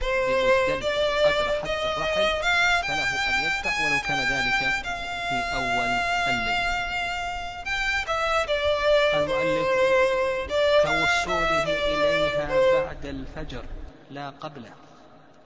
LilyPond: \new Staff \with { instrumentName = "violin" } { \time 4/4 \tempo 4 = 149 c''2 d''2 | dis''2 f''4 g''4~ | g''4 gis''4 g''2 | f''1~ |
f''2. g''4 | e''4 d''2 c''4~ | c''2 d''4 f''4 | e''4 d''2 c''4 | }